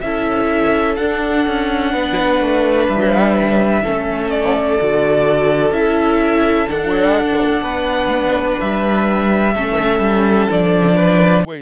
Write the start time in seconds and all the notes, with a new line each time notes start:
0.00 C#4 E4 A4 E5
0.95 D4 F#5
1.47 C#4
1.92 B3 B4
2.40 A3
2.88 G3 E5
3.83 A3 C#4 A4
4.30 D5
4.79 D3 F#4
5.71 C#4 E4 E5
6.67 D4 F#5
7.61 B3 B4
8.60 G3 E5
9.54 A3 C#4 A4
9.99 G3
10.50 F3 D4 D5
10.95 B4